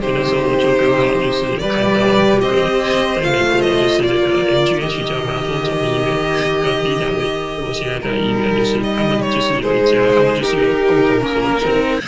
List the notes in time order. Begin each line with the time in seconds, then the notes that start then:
0.00 C3 D#4 G4 C5
1.59 G3 G4 B4 D5
2.41 C4 C5 D#5
3.20 A3 F4 F5
3.61 D#5
4.01 A#3 A#4 D5
4.79 D#3 G4 D#5
8.00 G3 D#4 A#4
8.83 D#5
9.21 C#5
9.61 G#3 G#4 C5
10.40 D#4 G4 A#4
11.19 A#3 C#4 A#4
11.61 C4 D#4